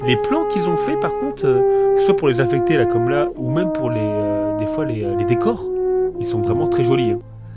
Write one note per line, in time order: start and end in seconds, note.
0.00 1.38 G#4
1.39 2.22 G4
2.23 3.34 F4
3.35 5.00 D#4
5.00 5.56 F4
5.57 6.13 F#4
6.13 7.21 F4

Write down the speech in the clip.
Les plans qu'ils ont fait, par contre, euh, que ce soit pour les infectés, là, comme là, ou même pour les. euh, des fois, les, euh, les décors, ils sont vraiment très jolis. hein.